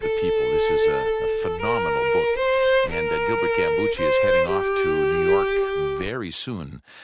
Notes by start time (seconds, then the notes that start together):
0.01 A4
1.58 A#4
2.35 C5
2.90 A#4
3.97 C5
4.47 G4